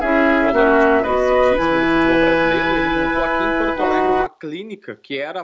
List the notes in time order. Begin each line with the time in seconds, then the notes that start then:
0.00 C#4 E4 G#4 E5
0.52 A#3 C#4 F#4
1.02 B3 F#4 B4 D#5
1.55 E3 E4 G#5
3.12 E4
3.76 D#4 F#4 F#5